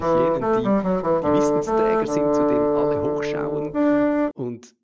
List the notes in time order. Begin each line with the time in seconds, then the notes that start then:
0.00 E3
0.40 A3
0.64 G3
0.83 F#3
1.02 E3
1.21 D3
1.66 A3
2.05 D3
3.73 D4